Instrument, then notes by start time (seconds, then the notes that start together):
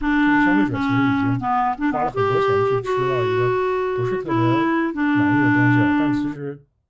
clarinet
0.01 D4
0.71 C#4
1.40 B3
1.77 D4
1.92 B3
2.14 G4
2.82 F#4
4.25 E4
4.93 D4